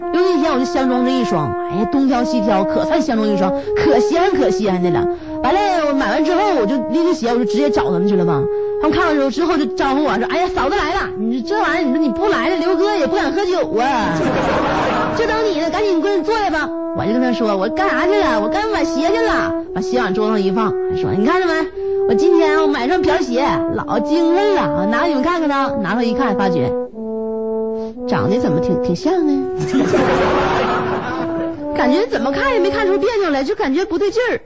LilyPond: \new Staff \with { instrumentName = "horn" } { \time 4/4 \tempo 4 = 58 f'2 dis'4 cis'8 gis'8 | fis'8 f'8 dis'2 gis'4~ | gis'4 fis'2 e'4~ | e'4 dis'2. |
e'4 dis'4 e'4 fis'4~ | fis'4 g'4 fis'8 e'8 d'4~ | d'8 cis'8 b4 a4 b4 | fis'2 e'8 d'8 cis'4 | }